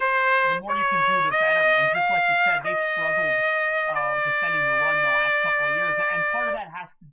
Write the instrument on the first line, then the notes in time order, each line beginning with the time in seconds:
trumpet
0.00 C5
0.67 C#5
1.30 D#5
1.94 F5
2.64 D#5
3.94 D5